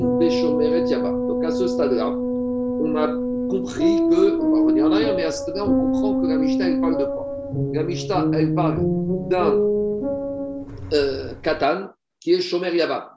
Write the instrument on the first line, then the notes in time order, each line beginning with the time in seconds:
tuba
0.00 B3
3.78 E4
4.37 D#4
5.01 C#4
5.66 C4
6.90 C#4
7.52 C#3
8.13 D#3
8.76 F3
9.07 F#3
9.38 G#3
10.01 C#4